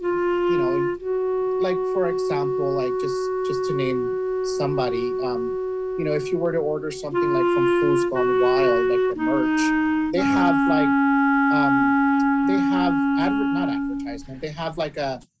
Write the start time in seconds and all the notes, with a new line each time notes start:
0.00 F4
0.97 F#4
7.11 F4
8.11 F#4
9.15 D#4
10.13 C#4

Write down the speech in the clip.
you know like for example like just just to name somebody um you know, if you were to order something like from Fools Gone Wild, like the merch, they Uh-huh. have like, um, they have advert, not advertisement. They have like a,